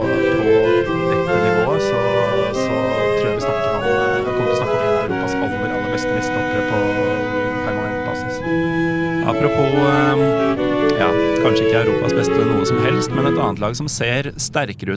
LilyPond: <<
  \new Staff \with { instrumentName = "clarinet" } { \time 4/4 \tempo 4 = 142 c''2. f''4 | d''2 dis''2 | e''4 fis''4 dis''4 e''4 | fis''1~ |
fis''1 | gis''2 e''4 fis''4 | e''4 d''2 cis''4 | b'4 a'2 gis'4 | }
  \new Staff \with { instrumentName = "violin" } { \time 4/4 g'4 a'8 b'8 c''2 | b'2 c''2 | cis''2 b'2 | ais'4 b'2.~ |
b'1~ | b'2 a'2~ | a'8 g'8 fis'4 b'4. a'8~ | a'8 gis'4. fis'4 e'4 | }
  \new Staff \with { instrumentName = "viola" } { \time 4/4 e'4. f'8 g'4 a'4 | g'2. gis'4~ | gis'4 fis'2 gis'4 | cis'4 dis'2.~ |
dis'1 | e'2. d'4 | cis'4 d'4 e'2 | fis'8 cis'4. dis'4 b4 | }
  \new Staff \with { instrumentName = "tuba" } { \time 4/4 c'8 b8 a4 e4 f4 | g2 c'4 gis4 | cis'4 ais4 b8 ais8 gis4 | fis4 b2.~ |
b1 | e2 cis'4 d'4 | a4 b8 a8 gis4 a4 | dis8 f8 fis4 b,4 e4 | }
>>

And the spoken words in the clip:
på dette nivået, så, så tror jeg vi snakker om, eh, kommer til å snakke om en av Europas aller, aller beste midtstoppere på permanent basis. Apropos eh, ja, kanskje ikke Europas beste noe som helst, men et annet lag som ser sterkere